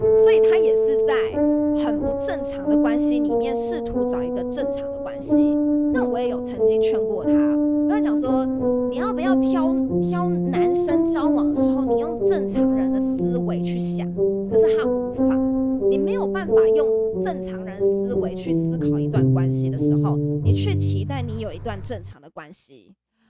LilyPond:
\new Staff \with { instrumentName = "tuba" } { \time 4/4 \tempo 4 = 91 a2 d'4 cis'4 | d'4 ais4 b4 cis'4 | d'4 b4 a4 d'4~ | d'8 c'8 b4 c'4 f4 |
f'8 e'8 d'8 c'8 ais8 g8 c'4 | f4. g8 a8 b8 c'4 | g4 a4 fis4 g8 fis8 | e8 d8 c4 d4 g,4 | }